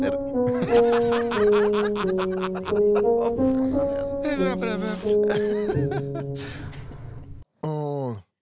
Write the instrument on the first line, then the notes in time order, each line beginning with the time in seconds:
tuba
0.00 C#4
0.33 B3
0.69 A#3
1.34 G#3
2.00 F#3
2.69 G#3
3.03 A#3
3.37 C4
3.72 C#4
4.36 F#3
5.03 G#3
5.75 C#3